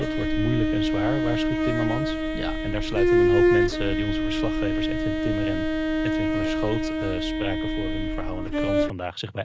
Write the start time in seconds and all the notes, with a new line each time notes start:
0.00 D#4
2.95 F4
3.71 D#4
8.52 D4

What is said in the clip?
Het wordt moeilijk en zwaar, waarschuwt Timmermans. Ja. En daar sluiten een hoop mensen die onze verslaggevers Edwin Timmer en Edwin van der Schoot uh, spraken voor hun verhaal in de krant vandaag zich bij